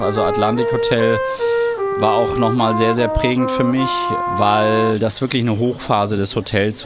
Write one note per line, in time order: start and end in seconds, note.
0.00 0.15 G4
0.15 0.55 G#4
0.55 0.96 A#4
0.98 1.38 C5
1.38 1.77 A#4
1.77 2.57 G4
2.57 2.97 F4
2.97 3.35 D#4
3.35 3.75 C4
3.76 4.96 F4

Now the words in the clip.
Also Atlantik Hotel war auch nochmal sehr, sehr prägend für mich, weil das wirklich eine Hochphase des Hotels